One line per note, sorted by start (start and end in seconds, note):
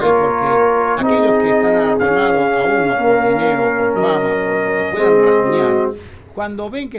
0.00 0.99 A#3
0.00 0.98 F4
0.00 0.99 A#4
0.00 1.03 C#5
0.99 1.97 C4
0.99 2.00 D#4
0.99 1.99 D#5
1.05 2.98 G#4
1.99 2.97 C#4
1.99 4.96 C#4
1.99 3.95 F5
2.97 3.94 A#3
2.97 4.94 A#4
3.94 4.92 F#3
3.94 5.92 D#5
4.95 5.93 G#3
4.95 5.94 C4
4.95 5.46 G#4
5.46 5.95 F#4